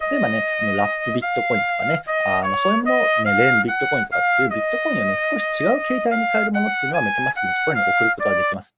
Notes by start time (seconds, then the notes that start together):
0.00 D#5
1.21 F5
2.06 D#5
2.42 C#5
2.85 D#5
3.25 F5
3.67 F#5
4.11 F5
4.50 D#5
6.10 F5
6.53 F#5
6.93 G#5
7.35 F#5
7.75 F5
8.19 D5